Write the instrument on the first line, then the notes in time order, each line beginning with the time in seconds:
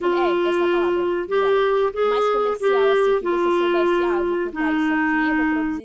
clarinet
0.00 F4
1.28 G4
1.93 G#4
2.60 G4
3.22 F4
4.52 D#4